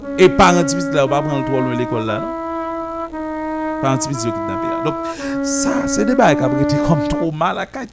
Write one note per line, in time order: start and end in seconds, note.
0.00 1.03 C#4
1.04 2.05 D#4
2.05 3.08 E4
3.11 4.12 D#4
4.12 5.15 E4
5.17 6.20 C#4
6.23 7.26 D4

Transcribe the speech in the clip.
Et parents petit là pas prendre trop loin l'école là non? Parents petit qui kidnappé donc ça c'est des bails qui a été comme trop mal à caille.